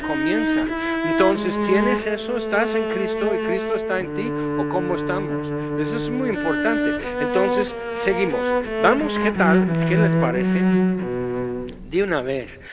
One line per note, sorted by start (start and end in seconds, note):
0.00 0.67 D#4
0.68 1.34 E4
1.34 2.00 G#3
2.00 4.00 A3
4.00 6.33 D3
6.33 7.00 D4
7.02 7.67 B3
7.67 8.30 A#3
8.30 8.64 B3
8.65 8.98 A3
9.01 9.35 G#3
9.35 9.67 F#3
9.67 10.33 E3
10.33 10.99 F#3
11.02 11.68 B2